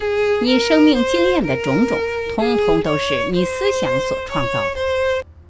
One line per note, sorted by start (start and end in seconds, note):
0.00 0.46 G#4
0.46 0.93 A#4
0.93 1.41 C5
1.43 2.38 A#4
2.39 2.84 G#4
2.84 3.32 C#5
3.34 4.29 C5
4.29 4.74 C#5
4.74 5.22 C5